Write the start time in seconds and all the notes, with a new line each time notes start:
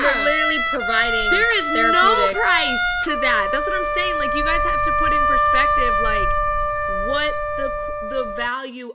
0.01 E5
0.78 F5
1.54 E5
2.33 F5
3.07 D5